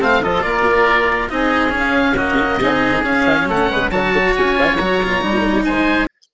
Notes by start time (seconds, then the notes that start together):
0.00 A3 C4 F5
0.22 F3 F4 A4 D#5
0.42 A#3 A#4 D5
1.29 C4 D#4 G#4 D#5
1.69 C#4
1.78 F5
2.15 A#3 F#4 D#5
2.60 C4 D#4 G#4
3.02 C#4 F5
3.48 A3 A4 F#5
3.70 G#3 B4
3.90 F#3 F#4 C#5 A5
4.36 C#4 G#5
4.55 F4
4.77 F#3 F#4 A#5
5.03 F4
5.21 G3 D#4
5.64 G#3 C5 G#5